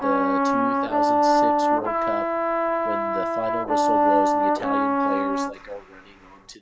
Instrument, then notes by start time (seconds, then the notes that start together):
trombone
0.00 C#4
0.89 D4
1.85 E4
3.67 D4
4.61 C#4